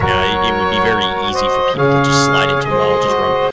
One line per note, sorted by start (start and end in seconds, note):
0.00 1.75 F#3
0.00 1.75 F#4
0.00 1.31 A#4
0.00 1.31 C#5
1.32 1.75 C5
1.32 1.77 D#5
1.75 2.63 C#3
1.75 3.07 G#4
1.75 2.63 C#5
1.75 2.63 F5
2.63 3.51 G#3
2.63 3.51 C5
2.63 3.51 D#5
3.07 3.51 F#4